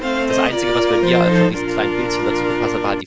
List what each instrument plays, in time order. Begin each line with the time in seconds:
0.00 cello A3, viola C4, violin C5 F5
0.28 violin D#5
0.48 cello A#3, viola F4, violin A#4 D5
1.00 cello F3, violin C5
1.25 viola D#4, violin A4
1.51 cello A#2, viola D4, violin F4 A#4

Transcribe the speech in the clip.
Das Einzige, was bei mir von diesen kleinen Bildchen dazu gepasst hat, war halt die